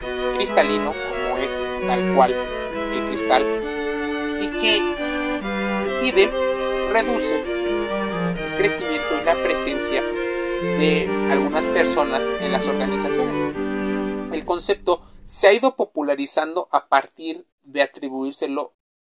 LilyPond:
<<
  \new Staff \with { instrumentName = "violin" } { \time 4/4 \tempo 4 = 133 dis''4 e''4 fis''8 e''8 dis''4 | cis''4 dis''4 e''4 cis''4 | fis''2 a''4 g''4 | f''4 e''8 d''8 c''8 dis''4 c''8~ |
c''8 d''2 g''4 f''8~ | f''8 dis''4 d''4 c''4.~ | c''8 ais'4 c''4 d''4.~ | d''8 ais'8 a'8 b'8 g'2 | }
  \new Staff \with { instrumentName = "violin" } { \time 4/4 b'2 cis''4. b'8~ | b'8 ais'8 b'2 a'4~ | a'2 d''2 | b'4 c''8 b'8 c''4. g'8 |
a'8 ais'2 dis''4 d''8~ | d''8 c''4 ais'2 a'8~ | a'8 g'4 f'4. g'8 a'8~ | a'8 g'4 fis'8 d'2 | }
  \new Staff \with { instrumentName = "viola" } { \time 4/4 fis'4 gis'4 fis'2~ | fis'2 e'2 | d'2 f'4 d'4 | g'4. f'8 g'4. dis'8~ |
dis'8 f'4 g'8 gis'8 ais'4. | gis'8 g'4 f'2~ f'8~ | f'8 d'4 c'4 ais4 a8 | d'2 b2 | }
  \new Staff \with { instrumentName = "cello" } { \time 4/4 b4 gis4 ais4 b4 | fis4 b8 a8 gis4 a4 | d'2. b4 | g4 c'2.~ |
c'8 ais8 gis8 g8 f8 dis4 ais8~ | ais8 c'4 d'8 dis'8 f'4 f8~ | f8 g4 a4 ais4 fis8 | g4 d4 g2 | }
>>